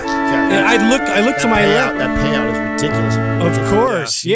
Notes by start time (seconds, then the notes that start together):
0.00 C#4 E4 A4 A5
0.49 G5
0.97 D4 F5
1.94 A3 E5
2.90 A2 C#4
3.41 G4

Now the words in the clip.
Yeah, And I look, I look to my left. that payout is ridiculous if you were to Of course, yeah.